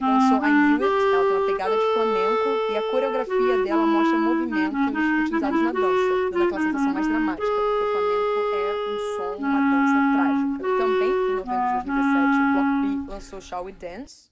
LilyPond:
\new Staff \with { instrumentName = "clarinet" } { \time 4/4 \tempo 4 = 147 c'4 d'4 g'2 | a'1 | fis'4 e'2 dis'8 cis'8 | dis'4 e'16 cis'16 e'8 fis'4. f'8 |
dis'8 cis'8 dis'4 gis'2~ | gis'2. cis'4~ | cis'2 fis'2 | b4 cis'2. | }